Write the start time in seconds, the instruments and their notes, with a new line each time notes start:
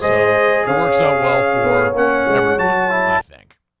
0.00 tuba G#3, trombone G#4, horn C5, trumpet D#5
0.66 tuba C#4, horn C#5, trumpet F5
1.63 tuba B3
1.93 tuba A#3, trombone C#4, trumpet F#5
2.27 tuba G#3
2.58 tuba F#3, trombone F#4, trumpet A5
2.90 trombone E4